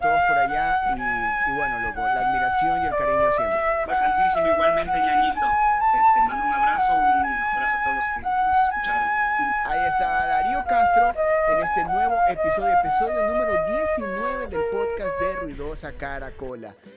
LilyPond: \new Staff \with { instrumentName = "flute" } { \time 4/4 \tempo 4 = 124 f''4 fis''4 gis''2 | fis''2 d''4 e''4 | fis''4 e''4 fis''4 gis''4 | a''4 gis''4 fis''4 gis''4~ |
gis''4 fis''4 gis''2 | fis''2 f''4 dis''4 | gis''8 fis''8 f''8 dis''8 f''8 fis''8 dis''4~ | dis''4 cis''4 ais'4 cis''4 | }